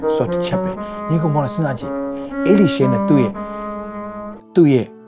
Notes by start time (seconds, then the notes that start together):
0.00 D#3
0.25 F3
0.50 F#3
0.74 G#3
1.79 C#3
2.28 C#4
2.79 G3
3.33 G#3